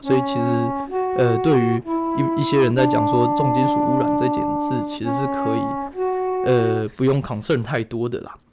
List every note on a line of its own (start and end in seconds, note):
0.00 0.87 C#4
0.87 1.78 F#4
1.82 2.71 E4
2.71 4.98 D4
4.98 5.89 C#4
5.92 6.83 F#4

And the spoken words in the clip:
所以其实呃，对于一一些人在讲说重金属污染这件事，其实是可以 呃不用 concern 太多的啦。